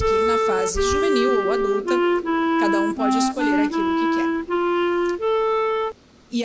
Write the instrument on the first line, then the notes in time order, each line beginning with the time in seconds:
clarinet
0.00 A4
0.74 G4
1.84 F4
2.22 E4
2.95 C4
3.35 D4
3.69 E4
4.47 F4
5.18 A4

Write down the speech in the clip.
que na fase juvenil ou adulta, cada um pode escolher aquilo que quer. E